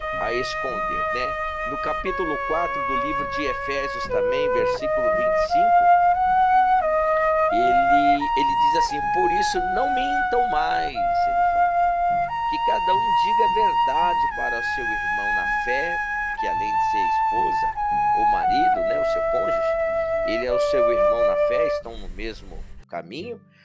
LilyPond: \new Staff \with { instrumentName = "flute" } { \time 4/4 \tempo 4 = 88 dis''2. cis''4~ | cis''2 b'4 dis''4 | f''4 fis''4 dis''4 f''4 | ais''4 gis''4 fis''2 |
f''2 ais''2~ | ais''4 gis''2. | a''2 gis''4 fis''8 e''8~ | e''2 d''2 | }